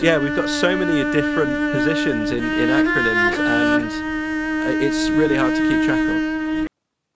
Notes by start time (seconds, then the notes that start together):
0.00 D4
2.39 D#4
2.85 F4
3.35 D4
3.80 D#4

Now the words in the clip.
Yeah, we've got so many different positions in, in acronyms, and uh, it's really hard to keep track of.